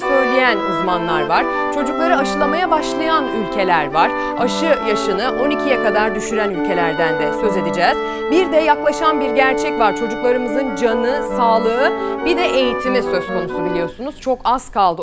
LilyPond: <<
  \new Staff \with { instrumentName = "oboe" } { \time 4/4 \tempo 4 = 138 d''4 e''4 c''4 d''4 | e''4 d''4 c''2~ | c''4 d''4 e''2 | d''2~ d''8 e''8 fis''4~ |
fis''4 e''2. | fis''1~ | fis''2 e''2 | fis''8 e''8 d''4 cis''4 b'4 | }
  \new Staff \with { instrumentName = "horn" } { \time 4/4 b'2 a'4 g'4~ | g'1~ | g'2 b'4 a'8 g'8 | fis'2~ fis'8 g'8 a'4 |
b'2 a'2~ | a'1~ | a'4 b'2 a'8 g'8 | fis'4. g'4 fis'4. | }
  \new Staff \with { instrumentName = "saxophone" } { \time 4/4 fis'4 e'4. f'8 e'8 d'8~ | d'8 c'4 b8 e'2~ | e'4 d'2 cis'4 | a2. d'4~ |
d'2. cis'4 | d'1~ | d'2. cis'4~ | cis'4. b4 ais8 d'4 | }
  \new Staff \with { instrumentName = "bassoon" } { \time 4/4 b4 gis4 a4 b4 | c'4 g4 c2 | c'4 b4 g4 a4 | d2. d'8 cis'8 |
b8 a8 g4 a2 | d1 | d'8 cis'8 b8 a8 g4 a4 | ais4 b8 g8 e8 fis8 b,4 | }
>>